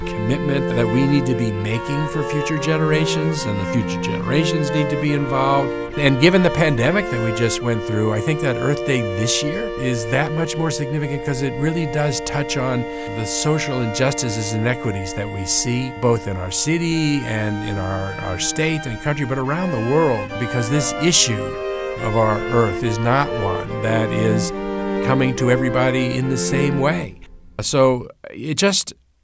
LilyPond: <<
  \new Staff \with { instrumentName = "violin" } { \time 4/4 \tempo 4 = 71 c''2 cis''2 | c''8 ais'8 c''4 ais'4 d''4 | f''4 d''2.~ | d''4 f''2.~ |
f''1 | g''2. gis''4 | g''8 f''8 dis''4 f''4 d''4 | c''4 ais'4 c''4 a'4 | }
  \new Staff \with { instrumentName = "violin" } { \time 4/4 a'2 ais'8 a'8 ais'4~ | ais'4 a'4 f'4 ais'4 | c''4 ais'2.~ | ais'1~ |
ais'1~ | ais'2. c''4 | d''4 c''2 ais'8 a'8 | g'2. f'4 | }
  \new Staff \with { instrumentName = "viola" } { \time 4/4 f'2. g'4 | c'4 f'8 dis'8 d'4 f'4~ | f'1~ | f'4 d'2.~ |
d'1 | dis'1 | d'4 g'4 f'2 | dis'4 d'4 e'4 c'4 | }
  \new Staff \with { instrumentName = "cello" } { \time 4/4 f2 ais4 e4 | f2 ais,4 ais4 | a4 ais2.~ | ais1~ |
ais1 | dis'4 dis4 dis'4 c'4 | b4 c'8 ais8 a4 ais4 | dis8 f8 g4 c4 f4 | }
>>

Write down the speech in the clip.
commitment that we need to be making for future generations, and the future generations need to be involved. And given the pandemic that we just went through, I think that Earth Day this year is that much more significant because it really does touch on the social injustices and inequities that we see both in our city and in our, our state and country, but around the world, because this issue of our Earth is not one that is coming to everybody in the same way. So it just